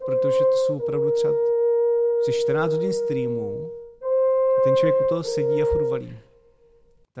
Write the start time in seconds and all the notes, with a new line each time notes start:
0.00 C5
0.79 A#4
4.01 C5
5.24 A#4